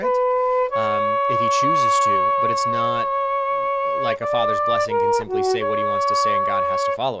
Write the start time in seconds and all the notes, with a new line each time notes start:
0.00 B4
0.69 C#5
4.19 D5
4.87 A#4
5.26 F#4
5.58 C#5